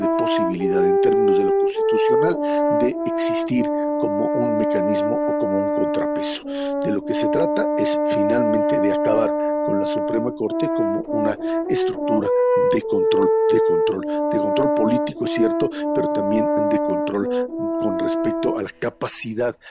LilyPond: \new Staff \with { instrumentName = "horn" } { \time 4/4 \tempo 4 = 103 e'4 g'2 a'4 | d'4 e'4 d'2~ | d'2. cis'4 | d'1~ |
d'2 e'4 d'8 e'8 | fis'8 d'8 b'4 a'2 | d'2 e'4 d'4~ | d'4. b8 e'2 | }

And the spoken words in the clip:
de posibilidad en términos de lo constitucional de existir como un mecanismo o como un contrapeso. De lo que se trata es finalmente de acabar la Suprema Corte como una estructura de control, de control, de control político, es cierto, pero también de control con respecto a la capacidad